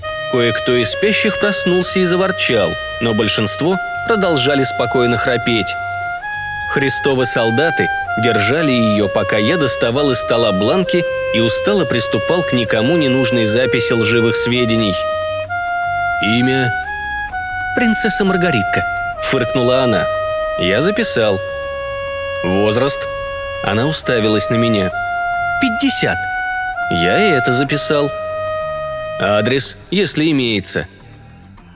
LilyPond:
\new Staff \with { instrumentName = "clarinet" } { \time 4/4 \tempo 4 = 65 dis''4 cis''4 dis''2 | f''2~ f''8. gis''4 g''16~ | g''8. f''8 dis''8 cis''4 dis''4 c''16~ | c''8. cis''4 c''4 ais'4 dis''16~ |
dis''8. f''4 fis''8 gis''8 fis''4 f''16~ | f''8. dis''2 cis''4~ cis''16~ | cis''2 dis''4 f''4 | fis''4 f''4 dis''2 | }